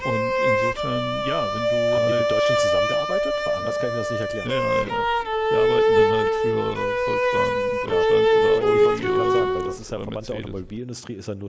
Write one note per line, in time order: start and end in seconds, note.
0.00 0.75 C5
0.75 4.48 D5
4.48 4.86 C5
4.89 5.25 A#4
5.25 6.74 A4
6.74 7.87 B4
7.88 8.61 A4
8.61 8.98 G#4
9.02 9.77 F#4